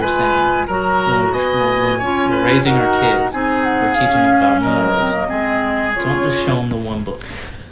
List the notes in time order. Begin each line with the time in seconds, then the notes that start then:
0.00 G#3 F4 B4 G#5
0.67 F#3 F#4 A#4 A#5
1.31 B3 D#5 G#5
1.98 C#4 F4 C#5
2.30 B4
2.64 D#4 F#4 A#4 F#5
3.31 C4 D#4 G#4 G#5
3.63 F#5
3.94 C#4 F5
4.00 C#4
4.60 F#3 A#4 D#5
4.96 C4
5.12 A#3
5.27 G#3 C4 G#4
5.93 C#3 F4 C#5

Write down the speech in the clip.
were saying, when we're when, when we're raising our kids, we're teaching them about morals. Don't just show them the one book.